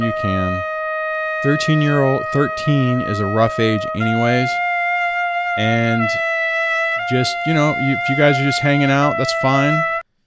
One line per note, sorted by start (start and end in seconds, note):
0.00 4.00 D#5
4.00 5.99 F5
5.99 6.99 E5
6.99 8.99 F5
9.00 10.00 E5